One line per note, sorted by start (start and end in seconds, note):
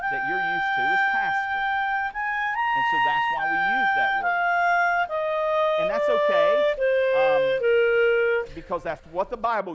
0.00 2.11 G5
2.12 2.55 G#5
2.55 3.38 A#5
3.38 4.22 G5
4.22 5.06 F5
5.08 5.90 D#5
5.90 6.75 D5
6.77 7.60 C5
7.60 8.45 A#4